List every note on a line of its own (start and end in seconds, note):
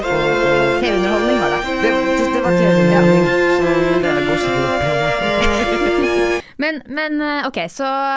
0.00 0.82 A3
0.00 1.63 F4
0.00 0.80 C5
0.00 0.82 F5
0.82 1.62 A#3
0.82 1.64 D5
0.82 2.42 G5
1.62 2.43 C4
1.62 2.44 E4
1.62 4.02 C5
2.43 3.23 F3
2.43 4.83 F4
2.43 4.03 A5
3.23 3.62 F4
3.62 4.01 E4
4.01 4.41 D4
4.01 6.40 D5
4.01 6.02 F5
4.41 4.81 C4
4.83 5.22 A#3
4.83 5.63 A#4
5.22 5.62 G#3
5.63 6.40 A#3
5.63 6.40 F4
6.02 6.40 G#5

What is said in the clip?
Og, og TV-underholdning var det. det, det, det var TV-underholdning, ja. men det går sikkert opp igjen. Ja. Men, men eh, ok, så,